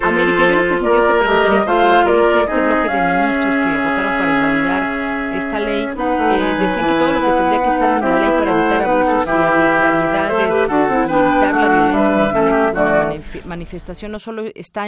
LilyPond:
<<
  \new Staff \with { instrumentName = "flute" } { \time 4/4 \tempo 4 = 146 c''2 d''4 dis''4 | f''4 d''4 dis''4 f''4 | e''1~ | e''2~ e''8 fis''4 gis''8~ |
gis''4. fis''2 e''8~ | e''8 fis''2 e''4.~ | e''2 fis''4 g''4 | fis''4 e''2 d''4 | }
  \new Staff \with { instrumentName = "oboe" } { \time 4/4 a'2 ais'2 | c''4 ais'4 gis'2~ | gis'1~ | gis'2~ gis'8 b'4.~ |
b'2. a'8 g'8~ | g'8 c''4 b'8 a'8 g'4.~ | g'4 c''8 b'8 a'4 b'4 | fis'4 b'4 a'8 g'8 fis'4 | }
  \new Staff \with { instrumentName = "clarinet" } { \time 4/4 f'2. g'4 | f'2 dis'4 cis'4~ | cis'1~ | cis'2~ cis'8 dis'4.~ |
dis'8 e'2 dis'4 e'8~ | e'4. dis'4 e'4.~ | e'4 a'8 g'8 fis'8 e'8 d'4~ | d'2 cis'4 a4 | }
  \new Staff \with { instrumentName = "bassoon" } { \time 4/4 f2 ais4 a8 g8 | a4 ais4 c'4 cis'4~ | cis'4 cis2.~ | cis4. cis'4 b8 a8 gis8 |
fis8 e4 b2 c'8 | b8 a4 b4 e4.~ | e4 a4 d'8 c'8 b4 | a4 g4 a4 d4 | }
>>